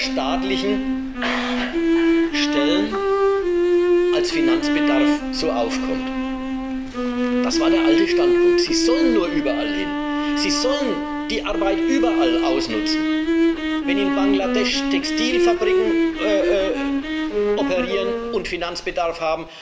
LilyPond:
\new Staff \with { instrumentName = "viola" } { \time 4/4 \tempo 4 = 104 c'2 b4 e'4 | d'4 g'4 f'4. e'8 | d'4 c'2. | b4 e'4 f'4 e'4 |
d'1 | e'2 dis'4 e'8 dis'8 | cis'4 b8 cis'8 dis'8 f'8 fis'8 e'8 | dis'8 f'16 dis'16 cis'8 dis'8 gis8 cis'16 b16 ais4 | }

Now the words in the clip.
staatlichen Stellen als Finanzbedarf so aufkommt. Das war der alte Standpunkt. Sie sollen nur überall hin. Sie sollen die Arbeit überall ausnutzen. Wenn in Bangladesch Textilfabriken äh, äh, operieren und Finanzbedarf haben,